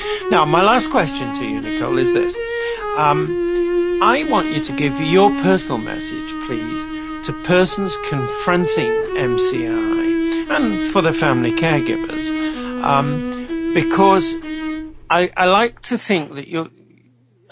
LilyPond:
\new Staff \with { instrumentName = "viola" } { \time 4/4 \tempo 4 = 129 gis'8 fis'8 f'8 dis'8 cis'4. dis'8 | f'4 ais'4 gis'8 fis'8 f'4~ | f'4 dis'4 cis'2 | dis'1~ |
dis'8 gis'2 a'4 fis'8~ | fis'8 e'2 dis'4 e'8~ | e'2 dis'4 b4~ | b4 e'2 dis'4 | }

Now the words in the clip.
Now, my last question to you, Nicole, is this. Um, I want you to give your personal message, please, to persons confronting MCI and for the family caregivers, um, because I, I, like to think that you're.